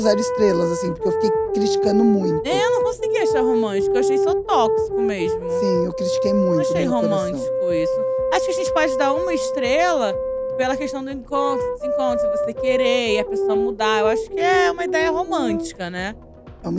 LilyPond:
\new Staff \with { instrumentName = "horn" } { \time 4/4 \tempo 4 = 122 b'2 a'4 g'4~ | g'8 a'8 b'4 a'4. g'8~ | g'4 a'4 g'8 a'8 b'4 | c''2 d''4 c''4~ |
c''1~ | c''2. b'4 | d''4. c''4 b'8 g'4 | a'4 g'4 fis'4 e'4 | }